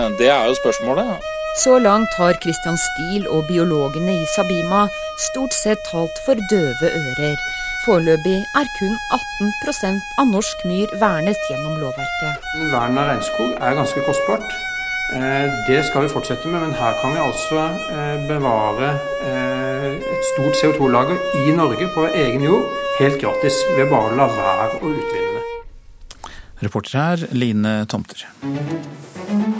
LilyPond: \new Staff \with { instrumentName = "violin" } { \time 4/4 \tempo 4 = 75 cis''4. dis''8 e''4 fis''4 | dis''1 | fis''2 gis''2~ | gis''4 dis''2 f''8 fis''8 |
dis''4 cis''4 fis''4 f''4 | dis''2. cis''4~ | cis''4 c''4 cis''4 dis''4 | cis''4 c''4 cis''4 ais'4 | }